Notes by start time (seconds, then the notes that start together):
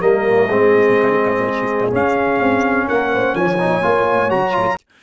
0.00 G3 A#3 A#4 D#5
0.48 G#3 C4 G#4
1.91 C#4 F5
2.39 C4
2.87 A#3 A#4 F#5
3.12 C5
3.34 F3 C#5 G#5
3.59 D#4
3.82 A#3 F4
4.29 F#3 F#4 A#5
4.51 F4